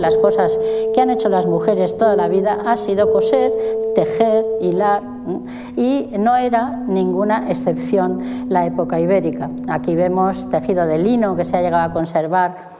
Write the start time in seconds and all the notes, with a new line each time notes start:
0.00 A3
1.98 G#3
2.99 A3
4.99 B3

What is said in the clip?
las cosas que han hecho las mujeres toda la vida ha sido coser, tejer, hilar, y no era ninguna excepción la época ibérica. Aquí vemos tejido de lino que se ha llegado a conservar